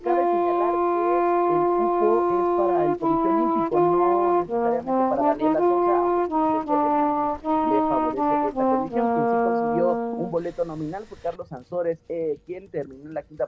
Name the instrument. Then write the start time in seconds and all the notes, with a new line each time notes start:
saxophone
0.00 F4
2.97 E4
3.69 F4
4.45 A#3
4.84 C4
5.16 D4
5.36 D#4
5.55 F4
6.27 D#4
6.63 D4
7.41 D#4
8.13 D4
8.52 C4
8.87 A#3